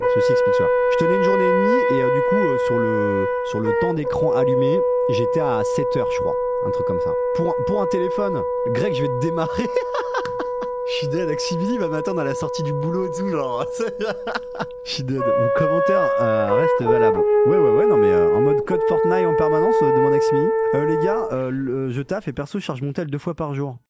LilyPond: \new Staff \with { instrumentName = "horn" } { \time 4/4 \tempo 4 = 90 b'1~ | b'4. ais'8 b'2~ | b'1~ | b'1~ |
b'1~ | b'2~ b'8. cis''4~ cis''16~ | cis''8. b'8 a'8 gis'2~ gis'16 | a'1 | }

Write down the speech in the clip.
Ceci explique ça. Je tenais une journée et demie et euh, du coup, sur le sur le temps d'écran allumé, j'étais à 7 heures, je crois. Un truc comme ça. Pour un téléphone, Greg, je vais te démarrer. Je suis dead. Axibili va m'attendre à la sortie du boulot et tout, genre. Je suis dead. Mon commentaire euh, reste valable. Ouais, ouais, ouais, non, mais euh, en mode code Fortnite en permanence, euh, demande Aximili. Euh, les gars, je taffe et perso, je charge mon tel deux fois par jour.